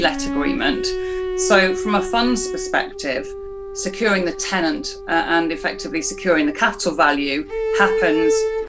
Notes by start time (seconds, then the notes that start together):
0.00 C#4
0.59 F#4
2.88 G4
7.49 A4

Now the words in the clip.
let agreement. So, from a fund's perspective, securing the tenant uh, and effectively securing the capital value happens